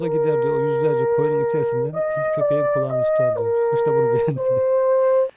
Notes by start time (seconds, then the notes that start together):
0.00 A#4
1.93 D#5
2.39 D5
2.89 D#5
3.36 A#4
4.35 C5